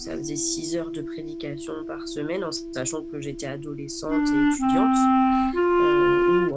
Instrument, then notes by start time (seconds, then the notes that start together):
clarinet
0.00 E4
4.07 D4
4.58 C4
5.53 F4